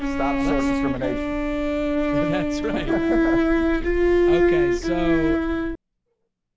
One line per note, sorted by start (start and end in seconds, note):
0.00 0.95 C#4
1.01 2.87 D4
2.87 3.82 E4
3.83 4.78 F4
4.83 5.75 E4